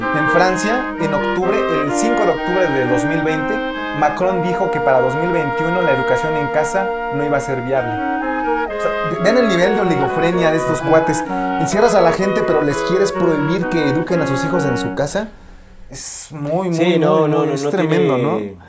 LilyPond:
<<
  \new Staff \with { instrumentName = "flute" } { \time 4/4 \tempo 4 = 128 c''2 ais'4 dis''4 | f''4 g''2. | gis''4 f''2.~ | f''1~ |
f''8 fis''4 gis''4 dis''4 e''8~ | e''8 fis''4. dis''4 gis''4 | fis''4 e''4 dis''4 cis''4~ | cis''4 b'4 cis''4 ais'4 | }
  \new Staff \with { instrumentName = "oboe" } { \time 4/4 g'4 gis'4 ais'4 c''4 | ais'2. c''4~ | c''4 ais'2.~ | ais'1~ |
ais'4. gis'8 ais'8 c''4 cis''8~ | cis''4 ais'8 b'8 cis''8 b'4. | ais'4 b'8 cis''8 dis''8 b'4. | ais'4 fis'4 gis'4 fis'4 | }
  \new Staff \with { instrumentName = "clarinet" } { \time 4/4 dis'2~ dis'8 f'8 g'4 | f'4 dis'2.~ | dis'4 d'2.~ | d'1~ |
d'8 dis'2 gis'4.~ | gis'8 fis'2~ fis'8 e'8 dis'8 | cis'4 gis'4 fis'4 gis'4 | fis'8 e'8 dis'4 cis'2 | }
  \new Staff \with { instrumentName = "bassoon" } { \time 4/4 c'8 ais8 gis4 g4 c'4 | d'4 dis'4 d'4 c'4 | gis4 ais2.~ | ais1~ |
ais8 dis'8 cis'8 c'8 ais8 gis4 cis'8~ | cis'8 ais8 fis8 gis8 ais8 b8 e4 | fis4 gis8 ais8 b4 e4 | fis4 b,4 f4 fis4 | }
>>